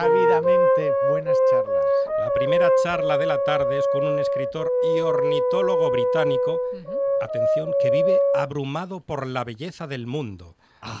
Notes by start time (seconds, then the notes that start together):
0.01 A#4
0.42 C5
0.80 C#5
1.24 C5
1.65 C#5
2.06 D#5
2.27 C#5
2.46 C5
2.90 C#5
4.55 B4
6.84 C#5
7.27 D#5
7.63 C#5